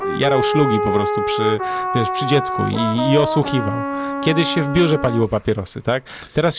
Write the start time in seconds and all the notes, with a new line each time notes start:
0.00 G4
0.22 G#4
1.58 F#4
2.75 E4
2.96 D#4
3.43 C#4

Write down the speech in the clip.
jarał szlugi po prostu przy, wiesz, przy dziecku i, i osłuchiwał. Kiedyś się w biurze paliło papierosy, tak? Teraz